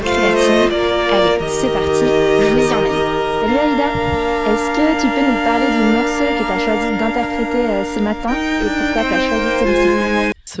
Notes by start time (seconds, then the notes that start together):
0.00 A3 F4 C5 F5
0.34 D#5
0.70 A#3 A#4 D5
1.39 D#3 G4 D#5
3.46 A#3 D4 F5
8.27 D#4 G5
8.64 D4
8.98 C4 C5
9.32 A#3
9.64 G#3 F4 G#5
9.99 D#4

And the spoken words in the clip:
créatives. Allez, c'est parti, je vous y emmène. Salut Aïda Est-ce que tu peux nous parler du morceau que tu as choisi d'interpréter euh, ce matin et pourquoi tu as choisi celui-ci? Ce